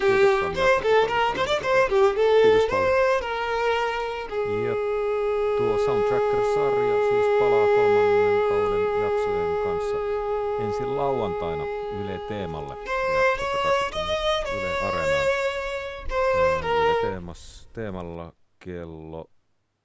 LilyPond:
\new Staff \with { instrumentName = "violin" } { \time 4/4 \tempo 4 = 112 g'4 c''8 a'8 ais'8 c''16 d''16 c''8 g'8 | a'4 c''4 ais'2 | gis'1~ | gis'1~ |
gis'1~ | gis'1 | c''4 cis''4 dis''4 cis''4~ | cis''2 c''4 ais'4 | }